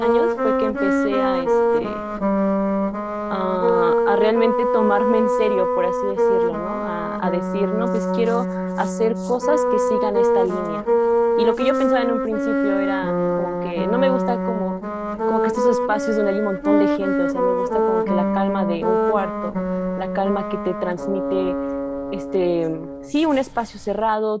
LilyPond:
\new Staff \with { instrumentName = "bassoon" } { \time 4/4 \tempo 4 = 83 ais8 c'8 cis'8 c'8 ais8 gis8 g4 | gis4 ais4 b2~ | b8 ais8 gis4 fis2~ | fis4 b4 ais8 gis8 ais4 |
c'4 cis'4 f4 fis4~ | fis8 gis8 a8 b8 cis'4 d'8 cis'8 | b8 a8 g4 a8 gis8 fis4 | gis4 cis2. | }